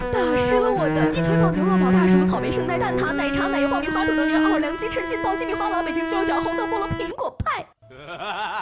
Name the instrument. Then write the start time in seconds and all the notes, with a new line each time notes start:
cello
0.00 B3
0.76 D#3
1.15 E3
1.55 F#3
2.32 B2
3.07 C#4
3.84 D#4
4.60 E4